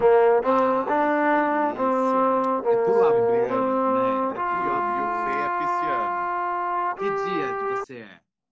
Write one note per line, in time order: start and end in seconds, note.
0.00 0.43 A#3
0.43 0.86 C4
0.88 1.75 D4
1.76 2.63 C4
2.63 3.48 A#3
3.48 4.35 C4
4.35 6.96 F4
6.96 7.83 G4